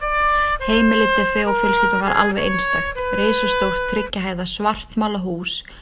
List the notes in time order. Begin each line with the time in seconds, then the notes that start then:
0.00 D5
0.59 C5
1.45 A#4
2.04 G#4
2.36 C#5
2.95 B4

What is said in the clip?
Heimili Defe og fjölskyldan var alveg einstakt, reysastórt þryggjahæða svartmála hús